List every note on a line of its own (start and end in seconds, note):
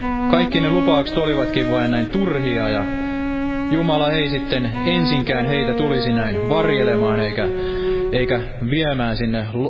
0.00 0.51 B3
0.51 1.04 C#4
1.04 2.10 D#4
2.11 4.72 C#4
4.72 5.25 B3
5.25 6.31 A#3
6.31 7.36 G#3
7.39 8.44 F#3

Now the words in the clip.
kaikki ne lupaukset olivatkin vain näin turhia ja Jumala ei sitten ensinkään heitä tulisi näin varjelemaan eikä, eikä viemään sinne,